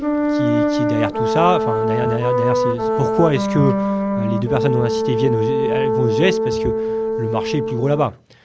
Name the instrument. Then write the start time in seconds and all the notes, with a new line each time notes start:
bassoon
0.00 D4
1.13 A3
2.19 B3
2.76 A3
3.33 G3
4.44 A3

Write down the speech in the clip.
qui, qui est derrière tout ça, enfin derrière derrière derrière, pourquoi est-ce que les deux personnes dont on a cité viennent aux, vont aux US parce que le marché est plus gros là-bas.